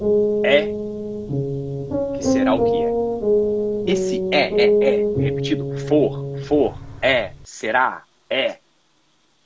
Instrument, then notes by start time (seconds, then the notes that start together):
tuba
0.00 G#3
1.28 C#3
1.90 C#4
2.24 C4
2.57 A#3
3.21 G#3
3.84 F#3
4.50 G#3
5.16 C#3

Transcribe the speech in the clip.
é que será o que é. Esse é, é, é, repetido, for, for, é, será, é.